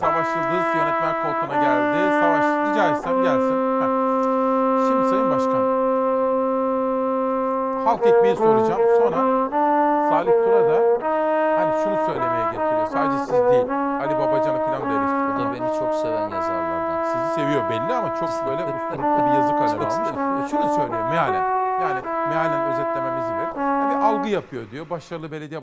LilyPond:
\new Staff \with { instrumentName = "trombone" } { \time 4/4 \tempo 4 = 79 e'2 d'2 | c'1~ | c'2~ c'8 ais8 a8 ais8 | c'8 d'4 ais4 dis'4. |
e'8 dis'8 cis'8 b8 cis'8 dis'4 cis'8~ | cis'8 dis'4 e'2~ e'8~ | e'4 d'4 e'8 cis'8 d'8 e'8 | fis'4 e'2 cis'4 | }